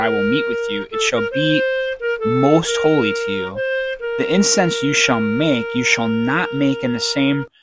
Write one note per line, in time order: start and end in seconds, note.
0.00 0.87 A#4
0.90 1.12 A4
1.13 1.31 A#4
1.31 1.97 C5
2.00 2.18 A#4
2.18 2.62 A4
2.64 3.52 A#4
3.54 3.98 C5
3.99 7.48 A#4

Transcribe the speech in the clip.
I will meet with you. It shall be most holy to you. The incense you shall make, you shall not make in the same